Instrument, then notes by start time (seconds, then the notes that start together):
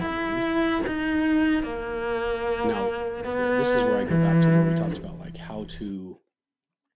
cello
0.00 E4
0.86 D#4
1.63 A#3
3.24 B3
4.09 E3